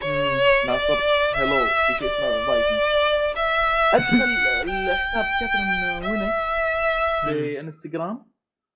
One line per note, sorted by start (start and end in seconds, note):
0.01 0.68 C#5
0.68 1.33 D5
1.33 2.00 E5
2.01 3.34 D5
3.35 3.97 E5
3.97 4.63 F#5
4.67 6.00 G5
6.02 7.33 E5